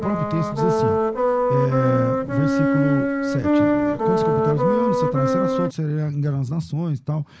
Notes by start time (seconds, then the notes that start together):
0.00 G#3
0.55 A3
1.14 B3
1.68 C4
2.27 C#4
3.42 D4
3.98 A3
4.56 B3
5.12 C4